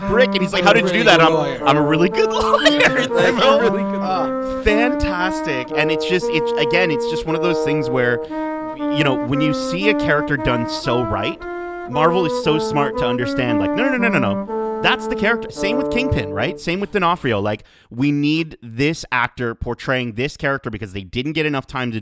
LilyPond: \new Staff \with { instrumentName = "bassoon" } { \time 4/4 \tempo 4 = 116 g4 f4 e4 d4 | a4 d'8 c'8 ais8 a8 g4 | c'4 d'4 dis'4 dis4 | ais2 dis2 |
dis'4 d'4 c'4 d'4 | dis'4 e'4 f'4 b4 | a4 b8 cis'8 d'4 g4 | a2 d2 | }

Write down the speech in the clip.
that brick, and he's like, Like "How a did you do that?" I'm, lawyer. I'm a really good lawyer. Like, You know? a oh. really good lawyer. Ah, fantastic and it's just it's again it's just one of those things where you know when you see a character done so right marvel is so smart to understand like no no no no no no that's the character. Same with kingpin right? Same with d'onofrio. Like we need this actor portraying this character because they didn't get enough time to